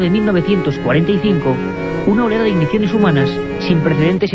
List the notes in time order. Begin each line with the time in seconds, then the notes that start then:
0.00 C#3 C#4 F4 G#4
0.34 D#3 F#4
0.69 F3 G#4
1.06 C#3
1.39 F#3 A#4
1.74 E3 F#4
2.09 D#3 D#4 B4
2.76 F3 C#4 G#4
3.49 F#3 A#4
3.81 F#4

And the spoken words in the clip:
de 1945 una oleada de igniciones humanas sin precedentes